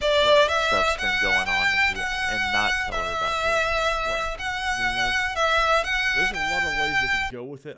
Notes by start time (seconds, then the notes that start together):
0.01 D5
0.48 E5
0.98 F#5
1.45 G5
1.95 F#5
2.91 E5
4.38 F#5
5.35 E5
5.84 F#5
6.33 G5